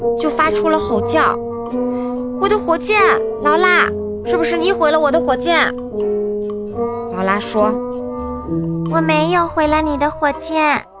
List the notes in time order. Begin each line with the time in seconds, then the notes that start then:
0.00 A#3
0.45 G#3
0.89 A#3
1.71 B3
2.97 A3
3.39 G#3
4.24 A#3
5.09 B3
5.91 G#3
6.75 A#3
7.59 B3
8.47 E3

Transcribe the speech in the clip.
就发出了吼叫：“我的火箭！劳拉，是不是你毁了我的火箭？”劳拉说：“我没有毁了你的火箭。”